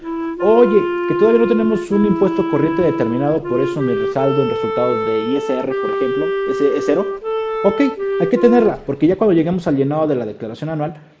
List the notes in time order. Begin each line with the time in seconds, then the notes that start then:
0.00 E4
0.36 F4
1.88 E4
3.41 F4
3.77 G4
4.15 A4
5.67 G4
7.20 A4
7.96 G4
8.33 F4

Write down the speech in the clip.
Oye, que todavía no tenemos un impuesto corriente determinado, por eso mi resaldo en resultados de ISR, por ejemplo, es, es cero Ok, hay que tenerla, porque ya cuando lleguemos al llenado de la declaración anual,